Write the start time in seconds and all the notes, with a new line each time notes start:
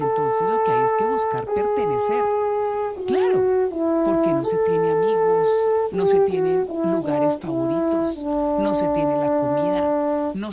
0.00 A4
1.47 G#4
2.96 F#4
3.70 E4
4.43 A4
5.93 G4
6.29 F#4
6.69 E4
7.02 D4
7.43 E4
8.15 D4